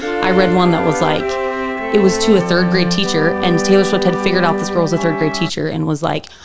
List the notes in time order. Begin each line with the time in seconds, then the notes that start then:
0.00 D4 F4 A4 F5
0.59 B3 D4 G4
1.18 C4 E5
1.78 A3 A4
2.38 F3 D5
2.98 G3 B3 G4
4.91 C#4 E5